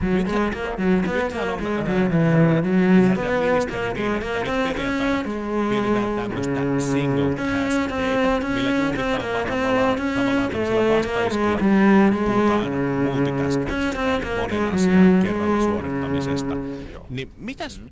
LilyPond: \new Staff \with { instrumentName = "cello" } { \time 4/4 \tempo 4 = 114 fis8 gis8 ais8 fis8 b8 ais8 gis8 fis8 | e4 fis4 b4 ais8 gis8 | ais8 c'8 cis'4 gis2 | cis2 cis'4 c'4 |
cis'4 c'8 ais8 c'4 cis'4 | a4 ais8 gis8 g4 gis4 | cis2 cis'8 c'8 ais8 gis8 | fis4 gis4 cis2 | }